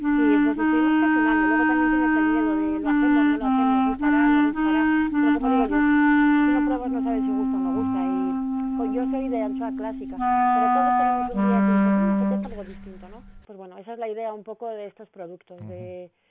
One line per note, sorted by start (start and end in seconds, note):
0.00 0.55 D4
0.55 2.81 D#4
2.81 3.38 D4
3.39 3.95 C4
3.99 4.52 D4
4.52 5.09 D#4
5.09 5.38 D4
5.38 5.67 C4
5.68 6.79 D4
6.79 10.17 C4
10.17 11.30 B3
11.32 12.45 G3